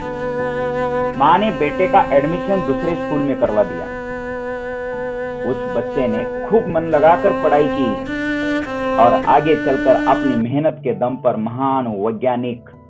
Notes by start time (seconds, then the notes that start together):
0.00 B3
1.14 C4
3.48 B3
6.92 C4
8.06 D4
8.65 C4
9.25 D4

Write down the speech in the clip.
माँ ने बेटे का एडमिशन दूसरे स्कूल में करवा दिया। उस बच्चे ने खूब मन लगाकर पढ़ाई की। और आगे चलकर अपनी मेहनत के दम पर महान वैज्ञानिक